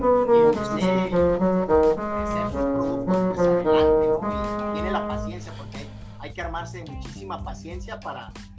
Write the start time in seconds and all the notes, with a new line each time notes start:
0.00 B3
0.26 A#3
0.54 G#3
0.80 F#3
1.11 F3
1.39 F#3
1.67 D#3
1.95 G#3
2.51 C#3
3.06 F#3
3.36 F3
3.63 D#3
4.21 G#3